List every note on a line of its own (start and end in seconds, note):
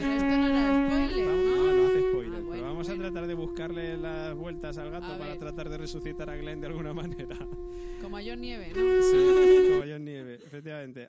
0.00 1.09 C#4
1.11 2.19 F#4
2.19 8.74 F4
8.75 9.81 F#4